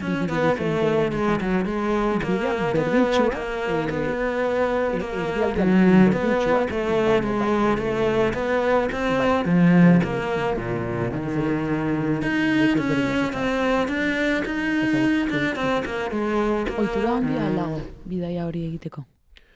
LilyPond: \new Staff \with { instrumentName = "cello" } { \time 4/4 \tempo 4 = 108 cis'8 b8 a4 gis8 fis8 gis4 | ais4 b4 ais4 b4~ | b4 ais4 fis4 b4 | a4 gis4 a4 b4 |
c'4 f4 ais4 ais,4 | dis2 dis'4 cis'4 | c'4 d'4 dis'4. d'8 | c'8 ais8 gis4 ais4 dis4 | }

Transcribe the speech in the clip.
bi bide diferente erabilita. Bidean berdintxua, e, e- erdialdean berdintxua, baino bai, e, bai, e, batez ere le- leku ezberdinak eta e, e, eta ezagutu dut bai. Oitura handia aldago bidaia hori egiteko.